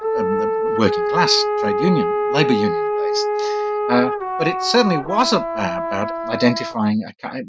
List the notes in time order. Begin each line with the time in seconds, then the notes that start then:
0.00 A4
0.83 G#4
4.19 F#4
5.08 E4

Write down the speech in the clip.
um, the working class trade union, labor union base. Uh, but it certainly wasn't about identifying a kind.